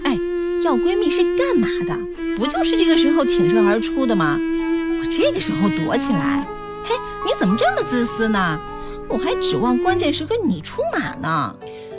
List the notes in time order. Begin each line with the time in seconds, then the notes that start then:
0.00 F4
2.17 E4
2.40 D4
2.54 E4
3.22 F4
3.78 E4
5.40 D#4
5.90 C#4
6.45 G#4
9.10 F#4
9.64 F4